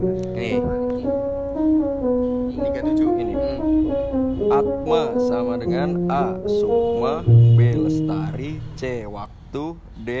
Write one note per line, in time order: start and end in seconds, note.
0.00 0.50 F#3
0.50 1.02 B3
1.03 1.55 C#4
1.55 1.79 D#4
1.79 2.01 C#4
2.01 2.53 B3
2.57 2.82 C#4
2.82 3.06 D#4
3.06 3.32 F4
3.32 3.58 C#4
3.58 3.84 D#4
3.88 4.11 C#4
4.11 4.36 C4
4.39 4.64 G#3
4.64 4.86 C#4
4.86 5.12 A#3
5.12 5.64 B3
5.64 6.16 F3
6.18 6.43 F#3
6.43 6.68 G#3
6.68 7.20 A#3
7.26 7.71 A#2
7.71 8.23 D#3